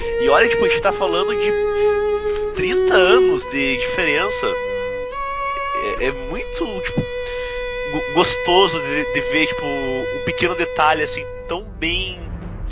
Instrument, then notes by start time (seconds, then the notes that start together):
viola
0.00 A#4
0.83 G#4
2.55 F#4
3.41 B4
5.12 C#5
6.01 B4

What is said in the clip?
E olha, tipo, a gente tá falando de 30 anos de diferença. É, é muito, tipo, go- gostoso de, de ver, tipo, um pequeno detalhe assim, tão bem